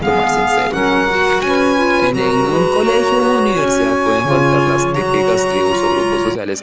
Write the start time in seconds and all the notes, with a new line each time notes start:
0.00 G#3 B3 G#4 F5
0.72 F#3 C#4 A#4 F#5
1.08 F#4
1.41 C#4 G#5
1.47 B4
1.76 F4
2.11 F#3 F#4 A#4 A#5
2.49 G#3 B4
2.83 A#3 C#5
3.22 B3
3.56 C#4 G#5
4.24 C#3 F4
4.94 F#3 F#4 A#5
5.68 F4